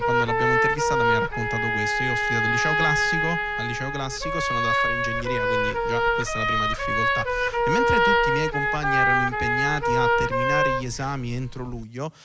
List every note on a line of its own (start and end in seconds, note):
0.00 0.25 A#4
0.26 0.77 A4
0.77 1.28 A#4
1.31 4.21 G#4
4.21 5.22 C#5
5.24 5.74 B4
5.74 6.24 A#4
6.25 6.76 D#5
6.78 7.25 C#5
7.25 7.50 B4
7.52 8.52 A#4
8.52 8.78 G#4
8.82 9.31 G4
9.31 9.81 G#4
9.81 10.30 A#4
10.30 10.81 C5